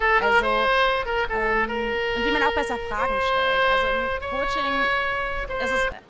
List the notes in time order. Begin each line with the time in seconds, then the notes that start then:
0.00 A4
0.21 A#4
0.42 C5
1.05 A#4
1.29 A4
1.68 A#4
2.98 C5
4.20 C#5
5.49 C5